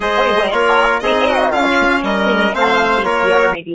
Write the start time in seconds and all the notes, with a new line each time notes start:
0.00 G#3 G#4 C5 D#5
0.51 A#3 F4 A#4 C#5
0.99 C4 D#4 G#4 D#5
1.28 F#4
1.51 C#4 F4 F5
2.02 G3 A#4 D#5
2.53 A3 C4 C5 F5
3.02 A#3 F4 A#4 C#5
3.33 F#4